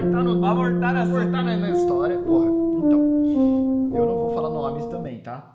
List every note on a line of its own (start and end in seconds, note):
0.00 1.68 F3
1.68 2.24 F4
2.26 2.79 E4
2.79 3.34 D4
3.34 3.91 C4
3.93 5.06 A#3